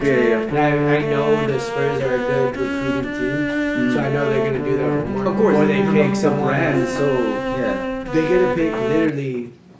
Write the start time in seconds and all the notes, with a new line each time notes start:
0.00 A3
0.50 D3
1.00 A3
1.49 A#3
2.03 B3
2.54 C#4
3.03 D4
4.03 A3
4.57 D3
5.05 G3
6.55 C4
8.06 B3
8.59 A3